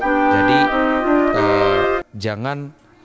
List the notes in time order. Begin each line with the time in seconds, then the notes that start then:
0.00 B3 D4 G4 G5
0.66 C4 D#4 D#5
1.00 D4 F4
1.33 D#4 G4 C5
1.70 F4